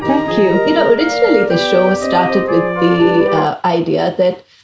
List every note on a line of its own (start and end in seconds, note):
0.00 0.27 D#3
0.00 0.25 G4
0.00 1.00 D#5
0.00 0.98 A#5
0.27 0.51 F3
0.27 0.51 G#4
0.51 0.76 G3
0.51 1.51 A#4
0.76 0.99 G#3
0.98 1.49 A#3
0.98 1.47 F5
1.04 2.27 D5
1.49 2.00 B3
1.49 2.46 G4
1.49 1.98 G5
2.00 2.49 C4
2.00 2.48 D#5
2.27 2.75 C5
2.46 2.98 F3
2.46 2.71 G#4
2.46 3.47 D5
2.75 2.98 F4
2.75 2.87 B4
2.87 3.00 A4
2.98 3.47 G3
2.98 3.23 D4
2.98 3.47 B4
3.26 3.36 G4
3.36 3.47 F4